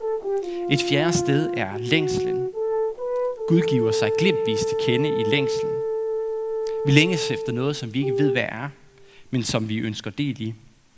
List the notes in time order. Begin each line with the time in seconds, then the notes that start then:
0.00 A4
0.23 G4
0.42 F4
1.71 F#4
2.53 A4
2.97 B4
3.37 A4
8.01 G4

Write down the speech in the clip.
Et fjerde sted er længslen. Gud giver sig glimtvis til kende i længslen. Vi længes efter noget, som vi ikke ved, hvad er, men som vi ønsker del i.